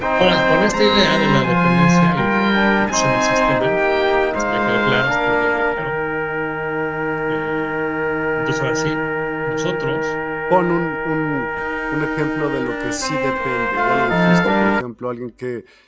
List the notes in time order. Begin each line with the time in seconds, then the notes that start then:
0.00 C4 D#4 C5 G5
0.71 G#3 C4 A#5
1.08 G3
1.43 F3 F4 G#5
2.15 G3 A#4 G5
2.54 D4
2.87 C4 D#4 C5 G#5
3.60 A#3 G4 G5
4.34 G#3 C5 F5
5.04 A#3 D4 A#4
5.75 D#3 D#4 G5
11.57 D#4
12.66 D4
13.00 C4 C5
13.36 A#3
13.75 A3 F4 F5
14.08 F3 D#4 A4
14.43 G3 D4 A#4